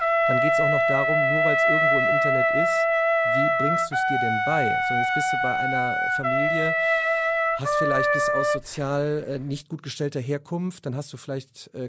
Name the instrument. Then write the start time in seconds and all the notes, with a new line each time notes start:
trumpet
0.00 E5
3.91 F#5
6.23 E5
7.64 D5